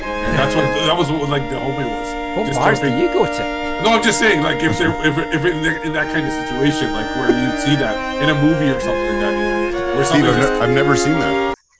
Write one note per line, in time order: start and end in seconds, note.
0.00 0.96 G#3
0.00 0.93 D#4
0.00 0.93 C5
0.00 0.92 G#5
0.95 6.02 A#3
0.95 6.00 D4
0.95 7.87 A#4
0.95 5.99 F5
5.99 8.77 D#4
5.99 6.94 D#4
5.99 8.76 G5
6.94 7.86 D4
7.86 8.32 C4
7.86 9.72 C5
8.33 8.79 A#3
8.80 9.69 G#3
8.80 10.14 F4
8.80 9.72 G#5
9.69 10.15 A#3
9.69 10.17 C#5
9.69 10.61 F#5
10.14 10.65 C4
10.14 10.60 D#4
10.14 11.09 G#4
10.61 11.54 C#4
10.61 11.10 F4
10.61 11.54 F5
11.12 11.54 G4
11.12 11.54 A#4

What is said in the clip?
And that's what that was what like the homie was. What Just bars do you go to? No, I'm just saying, like if there if if in, the, in that kind of situation, like where you'd see that in a movie or something like that, even where Steve, somebody I've, just ne- I've never seen that.